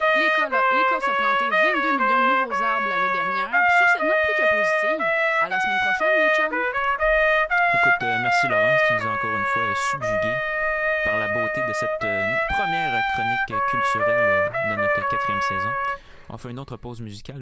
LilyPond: \new Staff \with { instrumentName = "trumpet" } { \time 4/4 \tempo 4 = 120 dis''4 c''4 cis''4 dis''8 cis''8 | c''4 cis''2 f''4 | dis''2 e''4 fis''4 | dis''4 b'8 cis''8 dis''4 f''4 |
fis''8 f''8 dis''4 cis''2 | dis''1 | e''4 g''2 cis''4 | d''4 e''8 d''8 cis''2 | }